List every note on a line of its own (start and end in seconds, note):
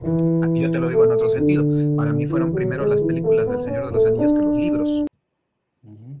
0.03 0.92 E3
0.92 1.37 A3
1.37 2.29 D3
2.29 2.52 E3
2.52 2.75 F#3
2.79 3.01 G#3
3.01 3.23 E3
3.23 3.46 A3
3.46 3.66 B3
3.66 3.89 C#4
3.93 4.16 A3
4.17 5.07 D4